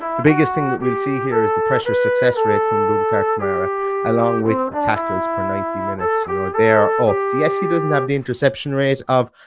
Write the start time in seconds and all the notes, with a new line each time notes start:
0.00 E4
0.27 F#4
0.80 G4
1.30 A4
1.85 B4
2.36 A4
3.40 G4
4.45 C4
4.72 D4
4.94 E4
6.00 A4
6.27 G4
6.54 A4
7.06 G4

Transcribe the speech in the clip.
the biggest thing that we'll see here is the pressure success rate from Boubacar Kamara, along with the tackles per 90 minutes. You know, they are up. Yes, he doesn't have the interception rate of,